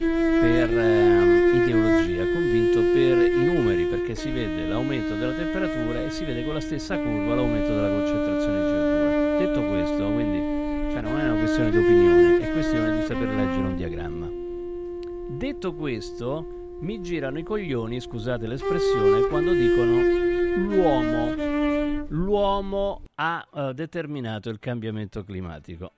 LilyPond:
\new Staff \with { instrumentName = "viola" } { \time 4/4 \tempo 4 = 87 e'4 f'4. e'8 f'4~ | f'2 dis'2~ | dis'2 d'2~ | d'1 |
dis'4 f'4 dis'4 c'4 | f'1~ | f'2. g'4 | f'2 dis'4 d'4 | }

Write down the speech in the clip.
per ehm, ideologia, convinto per i numeri, perché si vede l'aumento della temperatura e si vede con la stessa curva l'aumento della concentrazione di CO2. Detto questo, quindi, cioè non è una questione di opinione, è questione di saper leggere un diagramma. Detto questo, mi girano i coglioni, scusate l'espressione, quando dicono l'uomo. L'uomo ha eh, determinato il cambiamento climatico.